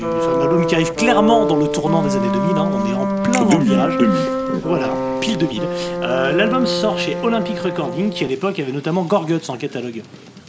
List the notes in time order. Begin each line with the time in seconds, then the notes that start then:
0.00 E3
0.94 D3
1.84 G3
3.65 C4
4.61 C3
5.55 F3